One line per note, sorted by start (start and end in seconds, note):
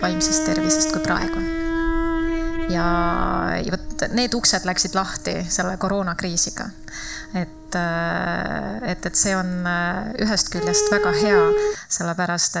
0.00 1.18 D#4
1.19 3.52 E4
3.52 10.55 D#4
10.55 11.73 G#4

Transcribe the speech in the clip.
vaimsest tervisest kui praegu. ja, ja vot need uksed läksid lahti selle koroonakriisiga. et, äh, et, et see on äh, ühest küljest väga hea, sellepärast